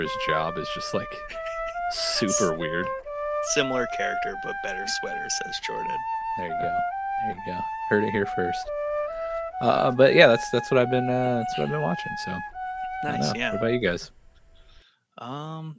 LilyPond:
\new Staff \with { instrumentName = "flute" } { \time 4/4 \tempo 4 = 139 c''4 d''2 e''4 | f''8 e''8 d''4 c''4 d''4 | e''4 f''4 g''2~ | g''4 a''2 f''4 |
g''4 a''2 fis''4 | d''4 e''4 fis''4 gis''4~ | gis''4 fis''2 gis''4~ | gis''4 fis''2 e''4 | }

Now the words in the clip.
his job is just like super weird. similar character but better sweater, says Jordan. There you go. There you go. Heard it here first. Uh but yeah, that's that's what I've been uh that's what I've been watching. So I Nice, yeah. What about you guys? Um,